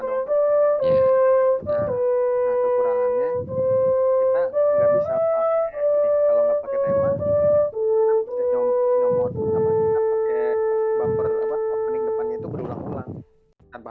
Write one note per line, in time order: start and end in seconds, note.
0.00 0.27 C5
0.27 0.79 D5
0.79 1.59 C5
1.66 1.87 D5
1.87 3.47 B4
3.47 4.52 C5
4.52 5.05 D5
5.05 5.71 E5
5.73 6.64 D5
6.64 7.17 C#5
7.18 7.71 D5
7.73 8.26 A4
8.27 9.33 B4
9.35 12.53 A4